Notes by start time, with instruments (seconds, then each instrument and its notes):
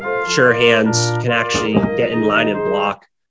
0.00 tuba A3, trombone F4, horn C5, trumpet F5
0.23 tuba F3, horn A4
0.43 tuba A#3, horn A#4, trumpet D5
0.84 tuba A#2, trombone D4, horn F4, trumpet A#4
1.28 tuba A#3, trombone F4, horn A#4, trumpet D5
1.51 tuba G#3
1.70 tuba G3, trombone A#3, trumpet D#5
1.92 tuba F3
2.09 tuba D#3, trombone D#4, horn G#4
2.31 horn G4
2.52 tuba G#3, horn G#4, trumpet C5